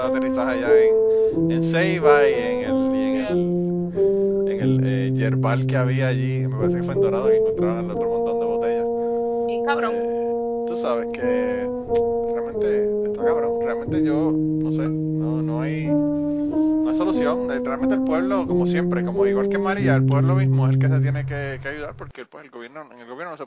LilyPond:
\new Staff \with { instrumentName = "tuba" } { \time 4/4 \tempo 4 = 91 c'4 a4 e4 a8 b8 | c'4 f4 g4 c4~ | c2 f8 g8 a8 f8 | ais1~ |
ais4 b4 ais4 gis4 | ais4 dis2. | d'4 dis'4 b4 c'4 | f4 g4 c2 | }